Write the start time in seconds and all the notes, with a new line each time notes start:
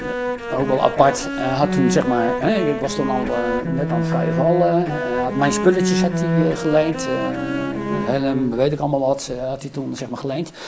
0.00 B3
0.39 A#3
0.61 G#3
0.78 A#3
1.00 B3
1.20 C#4
1.61 F#3
2.01 B3
2.42 A3
2.86 G#3
3.28 B3
3.63 E3
4.89 B3
5.29 G#3
5.70 F#3
6.10 E3
6.53 A#3
6.93 C4
7.35 C#4
7.75 G#3
8.13 C#3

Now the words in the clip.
ook wel apart. Hij had toen zeg maar, ik was toen al eh, net aan het vrije vallen. Had mijn spulletjes had hij eh, geleend. eh, helm, weet ik allemaal wat, eh, had hij toen zeg maar geleend.